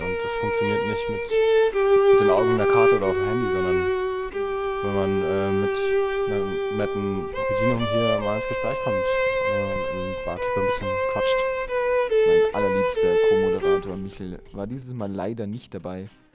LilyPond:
\new Staff \with { instrumentName = "violin" } { \time 4/4 \tempo 4 = 139 ais'2. a'4 | g'4. fis'8 g'4 fis'4~ | fis'2 g'2~ | g'1~ |
g'4 c''4 d''4 c''4~ | c''1 | b'4 c''2 b'4 | a'4 b'4 a'4. g'8 | }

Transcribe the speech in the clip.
Und das funktioniert nicht mit, mit den Augen in der Karte oder auf dem Handy, sondern wenn man äh, mit einer netten Bedienung hier mal ins Gespräch kommt oder mit dem Barkeeper ein bisschen quatscht. Mein allerliebster Co-Moderator Michel war dieses Mal leider nicht dabei